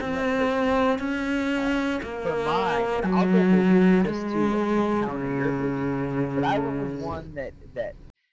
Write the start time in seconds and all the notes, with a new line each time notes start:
0.00 C4
0.98 C#4
2.02 A#3
3.03 F#3
4.05 G#3
5.07 C#3